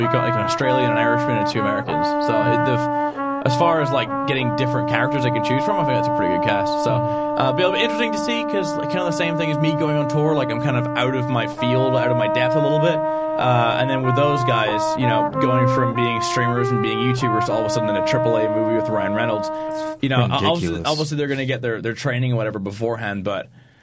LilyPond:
\new Staff \with { instrumentName = "trombone" } { \time 4/4 \tempo 4 = 96 e'4 d'4. cis'8 d'4~ | d'4 cis'8 d'8 e'8 cis'8 d'4~ | d'1~ | d'1~ |
d'2~ d'8 dis'4.~ | dis'2~ dis'8 f'4 dis'8 | d'8 c'4 f'4 g'4 f'8 | dis'1 | }